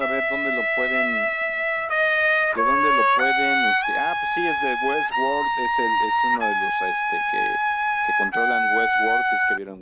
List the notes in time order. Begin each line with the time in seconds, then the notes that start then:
0.00 E5
1.89 D#5
2.56 C#5
3.19 F#5
3.82 G#5
5.11 A#5
6.40 G#5
8.32 F#5